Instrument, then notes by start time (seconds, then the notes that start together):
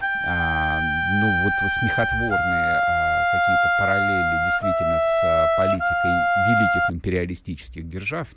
clarinet
0.00 G5
2.30 F5
4.61 E5
5.78 F5